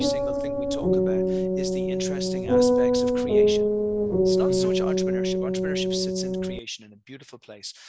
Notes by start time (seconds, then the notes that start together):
0.00 C#4
0.83 F#3
2.48 B3
3.28 G#3
4.12 F#3